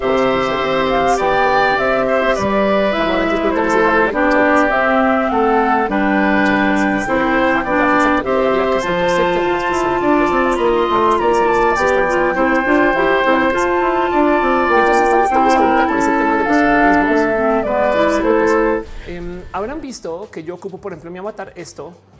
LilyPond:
<<
  \new Staff \with { instrumentName = "flute" } { \time 4/4 \tempo 4 = 102 e''4. f''8 g''4 e''4 | d''4 e''4 c''4 d''4 | e''4 fis''4 g''2~ | g''2 e''4 a''4~ |
a''2 b''16 c'''8. ais''8 a''8 | g''2. a''4~ | a''4 g''2 a''4 | f''4 e''4 d''4 c''4 | }
  \new Staff \with { instrumentName = "oboe" } { \time 4/4 c''2 d''4. c''8 | b'2 a'4 g'4~ | g'4 a'4 b'2 | c''4 d''4 c''2~ |
c''4 d''4 dis''4 d''4~ | d''4 c''2. | d''2 c''8 ais'8 a'4~ | a'2 b'4 a'4 | }
  \new Staff \with { instrumentName = "clarinet" } { \time 4/4 g'1~ | g'4 e'2 d'4 | c'2 d'2 | e'4 d'4 g'4 f'4~ |
f'1 | g'8 f'8 e'8 f'8 g'8 e'8 f'4~ | f'2 e'2 | d'4. c'8 b8 e'4. | }
  \new Staff \with { instrumentName = "bassoon" } { \time 4/4 c4 c'4 b4 c'4 | g4 gis4 a4 b4 | c'4 a4 g2 | c'4 b4 c'4 f4 |
f'8 e'8 d'8 c'8 ais8 a8 ais4 | b4 c'8 d'8 e'8 c'8 f'8 e'8 | d'8 c'8 ais4 c'4 cis'4 | d'4 a4 gis4 a4 | }
>>